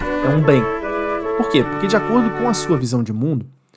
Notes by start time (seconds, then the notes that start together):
0.00 B3 D4 F#4 B4
0.21 G#4
0.38 A3 E4 A4 C#5
0.80 G#3 B4 D5
1.21 A3 A4 C#5
1.61 D3 F#4 D5